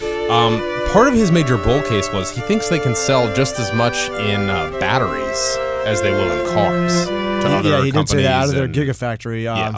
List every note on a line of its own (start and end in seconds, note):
0.00 2.94 D4
0.00 1.18 F4
0.00 0.57 A4
0.00 1.18 D5
0.57 1.15 B4
1.17 2.36 G4
1.17 2.34 C#5
1.17 2.35 E5
2.35 3.54 A4
2.35 4.71 D5
2.35 3.52 F5
2.94 3.53 C4
3.54 4.70 B3
3.54 5.88 G4
3.54 4.11 G5
4.11 4.70 F5
4.70 5.29 C4
4.70 7.05 C5
4.70 5.88 E5
5.30 5.87 A#3
5.87 6.45 A3
5.87 7.62 F4
5.87 6.46 F5
6.46 7.07 F3
6.46 7.05 E5
7.05 7.62 G3
7.05 7.62 B4
7.05 7.62 D5